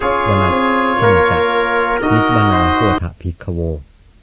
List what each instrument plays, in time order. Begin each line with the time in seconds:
0.00 tuba C#4, trombone F4, trumpet G#4, oboe C#5
0.49 tuba C4
0.99 tuba A#3, trumpet A#4
2.01 tuba D#4, trombone F#4, oboe D#5
2.52 trumpet C5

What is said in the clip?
วนท่านจะนิบบนาโหทะภิกขโว